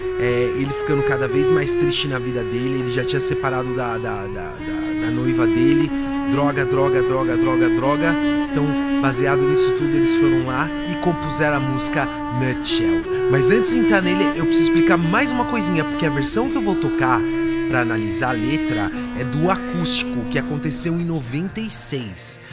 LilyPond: \new Staff \with { instrumentName = "viola" } { \time 4/4 \tempo 4 = 92 fis'4 gis'4 fis'8 f'8 fis'4~ | fis'2. dis'4 | e'4 cis'4 fis'4 e'4 | d'4 cis'4 fis'4 e'4 |
d'2.~ d'8 e'8 | fis'4 e'8 d'8 e'4 d'4~ | d'4 e'2. | dis'4 b2. | }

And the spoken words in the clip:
é, ele ficando cada vez mais triste na vida dele, ele já tinha separado da, da, da, da, da noiva dele, droga, droga, droga, droga, droga. Então, baseado nisso tudo, eles foram lá e compuseram a música Nutshell. Mas antes de entrar nele, eu preciso explicar mais uma coisinha, porque a versão que eu vou tocar para analisar a letra é do acústico, que aconteceu em 96.